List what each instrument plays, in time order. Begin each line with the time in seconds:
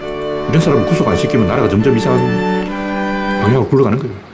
0.00 cello D3, viola A3, violin F#4 D5
1.78 cello F#3, viola D4, violin A4 A5
2.67 cello G3, violin B4 G5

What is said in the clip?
이런 사람은 구속 안 시키면 나라가 점점 이상한 방향으로 굴러가는 거예요.